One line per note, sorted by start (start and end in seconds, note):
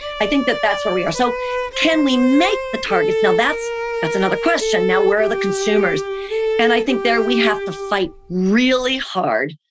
0.00 1.13 D5
1.13 1.70 B4
1.72 2.86 C5
2.88 3.44 A4
3.44 4.58 A#4
4.59 5.16 A4
5.17 6.29 G4
6.29 6.86 A4
6.87 8.02 G4